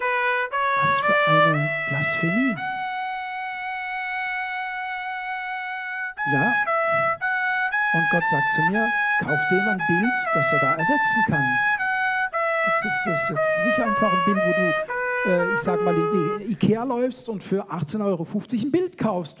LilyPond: \new Staff \with { instrumentName = "trumpet" } { \time 4/4 \tempo 4 = 117 b'4 cis''4 d''4 e''4~ | e''4 fis''2.~ | fis''1 | gis''4 e''4 fis''4 gis''4 |
a''4 gis''4 fis''4 gis''8 fis''8 | e''4 a''4 gis''4 fis''4 | e''4 fis''8 e''8 dis''4 cis''4 | dis''4 b'4 ais'8 gis'4. | }